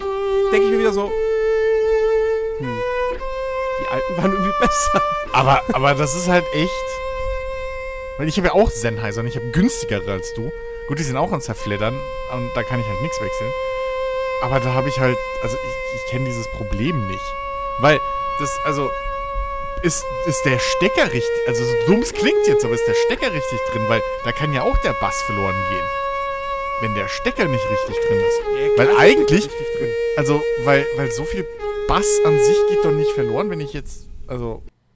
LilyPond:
\new Staff \with { instrumentName = "viola" } { \time 4/4 \tempo 4 = 57 g'4 a'4. b'8 c''4 | d''4 c''2. | ais'2. c''4~ | c''1 |
cis''2. c''4 | ais'4 gis'8 ais'8 c''4 cis''4~ | cis''2 c''8 ais'8 gis'4 | ais'2 gis'2 | }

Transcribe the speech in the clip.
denke ich mir wieder so, Die alten waren irgendwie besser. Aber, aber das ist halt echt. Weil ich habe ja auch Sennheiser und ich habe günstigere als du. Gut, die sind auch an Zerfleddern und da kann ich halt nichts wechseln. Aber da habe ich halt, also ich, ich kenne dieses Problem nicht. Weil das, also, ist, ist der Stecker richtig, also so dumm es klingt jetzt, aber ist der Stecker richtig drin, weil da kann ja auch der Bass verloren gehen. Wenn der Stecker nicht richtig drin ist. Ja, klar weil eigentlich, also, weil, weil so viel Bass an sich geht doch nicht verloren, wenn ich jetzt, also,